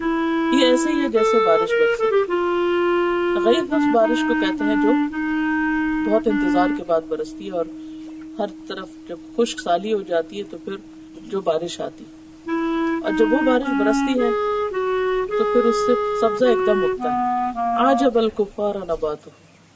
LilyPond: \new Staff \with { instrumentName = "clarinet" } { \time 4/4 \tempo 4 = 106 e'2 a'4 ais'8 a'16 g'16 | f'2~ f'8 d'8 dis'4 | d'4 dis'2 d'4 | dis'1~ |
dis'1~ | dis'2 e'4 dis'4 | cis'4 gis'4 fis'4 gis'4~ | gis'4 fis'4 b4 ais4 | }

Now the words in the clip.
یہ ایسے ہی ہے جیسے بارش برسے۔ غیث اس بارش کو کہتے ہیں جو بہت انتظار کے بعد برستی ہے اور ہر طرف جب خشک سالی ہو جاتی ہے تو پھر جو بارش آتی۔ اور جب وہ بارش برستی ہے تو پھر اس سے سبزہ ایک دم اگتا ہے۔ آج اب الکفار نبات